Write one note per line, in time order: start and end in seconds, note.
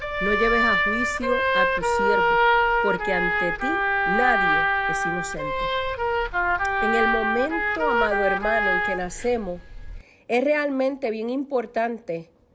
0.00 1.20 D5
1.21 1.81 C5
1.81 2.98 A#4
2.98 3.58 G#4
3.59 5.37 G4
5.37 5.97 C5
5.97 6.27 A#4
6.32 6.58 F4
6.58 7.48 G4
7.50 7.78 G#4
7.78 8.08 A#4
8.09 8.39 G4
8.41 9.01 G#4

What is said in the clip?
No lleves a juicio a tu siervo, porque ante ti nadie es inocente. En el momento, amado hermano, en que nacemos, es realmente bien importante